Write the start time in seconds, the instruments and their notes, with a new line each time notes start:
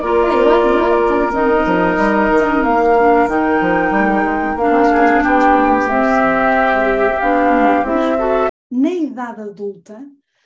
0.00 bassoon A#3, clarinet F4, oboe A#4, flute D5
1.32 bassoon D#3, clarinet D#4, flute D#5
1.65 bassoon F3
1.97 bassoon G3
2.29 bassoon D#3
2.61 bassoon A#3, flute F5
2.98 clarinet D4
3.27 bassoon D#3, clarinet D#4, flute G5
3.60 bassoon F3
3.90 bassoon G3
4.24 bassoon G#3
4.55 bassoon A#3, clarinet D4, flute F5
4.91 oboe G#4
5.23 bassoon B3, oboe G4, flute G5
5.89 clarinet C4, bassoon C4, flute E5
7.19 bassoon B3, clarinet D4, flute F5
7.83 bassoon C4, clarinet E4, flute E5
8.18 clarinet F#4, oboe A4